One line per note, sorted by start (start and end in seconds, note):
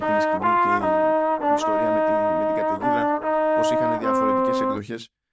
0.01 0.41 D#4
0.43 0.81 F4
0.81 1.40 D#4
1.40 1.60 D4
1.60 2.80 D#4
2.81 3.21 D4
3.22 4.01 D#4
4.01 4.78 C4